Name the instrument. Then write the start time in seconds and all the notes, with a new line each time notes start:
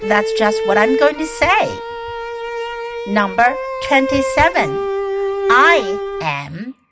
violin
0.00 A4
1.13 A#4
3.42 C5
4.54 G4